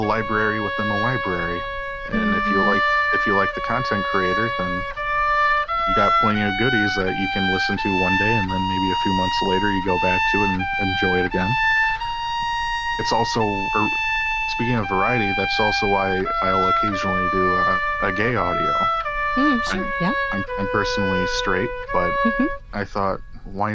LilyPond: \new Staff \with { instrumentName = "oboe" } { \time 4/4 \tempo 4 = 85 cis''2. d''4~ | d''4 cis''2 d''4 | e''4 fis''4 g''4 a''4 | ais''2 a''4 g''4 |
a''4 ais''2 a''4~ | a''4 g''2 e''4 | d''2 e''4 d''4 | cis''4 b'2 cis''4 | }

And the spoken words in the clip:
library within a library and if you Mhm. like if you like the content creator then you got plenty of goodies that you can listen to one day and then maybe a few months later you go back to it and enjoy it again it's also er, speaking of variety that's also why i'll occasionally do a, a gay audio Mm, sure. I'm- yeah. I'm, I'm personally straight but Mhm. i thought why